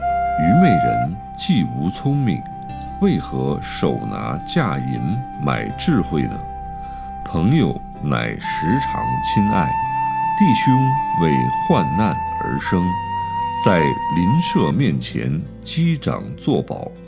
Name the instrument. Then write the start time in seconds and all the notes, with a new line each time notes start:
flute
0.00 F5
1.04 G5
8.41 A5
12.64 A#5